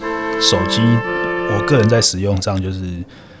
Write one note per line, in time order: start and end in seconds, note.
0.00 0.48 A3
0.00 1.01 E4
0.00 2.05 A4
0.00 1.02 C5
0.51 1.02 G3
1.02 2.05 F3
1.02 2.05 F4
1.02 2.05 D5